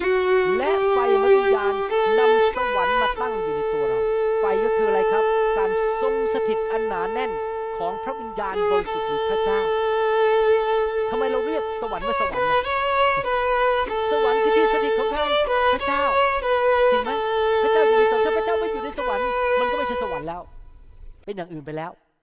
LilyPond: \new Staff \with { instrumentName = "violin" } { \time 4/4 \tempo 4 = 95 fis'4 g'2 a'4 | b'4 a'2.~ | a'1~ | a'4. gis'8 a'2~ |
a'2. cis''8 b'8 | cis''4 b'4 a'2 | d''8 b'8 cis''4 b'4 a'4~ | a'2 b'2 | }